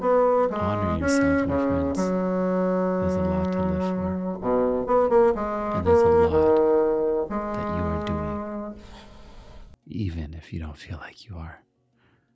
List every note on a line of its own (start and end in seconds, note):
0.00 0.48 B3
0.50 0.98 G#3
1.00 1.47 C#4
1.47 1.95 C#3
1.96 4.37 F#3
4.40 4.86 B2
4.86 5.09 B3
5.09 5.33 A#3
5.34 5.83 G#3
5.84 6.29 A#3
6.29 7.26 D#3
7.29 8.74 G#3